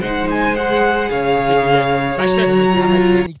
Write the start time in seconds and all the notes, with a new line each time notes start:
0.00 G#3 D#4 C5 F#5
0.30 G#5
0.55 G#4 F#5
1.10 C#3 C#5 F5
2.16 F#3 F#4 A#5
2.72 F4